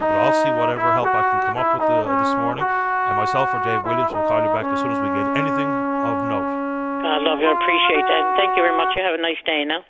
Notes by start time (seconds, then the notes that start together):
0.00 D#4
0.76 E4
1.04 F#4
1.56 E4
1.79 D#4
2.05 C#4
2.59 F#4
3.85 E4
4.14 D#4
4.60 C#4
7.45 F4
7.93 F#4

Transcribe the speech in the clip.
But I'll see whatever help I can come up with uh, this morning. And myself or Dave Williams will call you back as soon as we get anything of note. God love you. I appreciate that. And thank you very much. You have a nice day now.